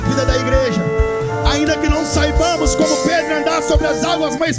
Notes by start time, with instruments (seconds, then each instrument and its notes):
0.00 tuba A2, trombone C#4, horn E4, trumpet A4
0.62 tuba A3, horn A4, trumpet E5
1.26 trombone D4, tuba D4, trumpet F5
1.90 tuba C#4, horn A#4
2.53 tuba A3, trombone C4, horn C5
3.16 tuba A#3, trombone D4, horn A#4
3.78 tuba D#3, trombone D#4, trumpet G5
4.09 trombone D4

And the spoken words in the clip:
vida da igreja. Ainda que não saibamos como Pedro andar sobre as águas, mas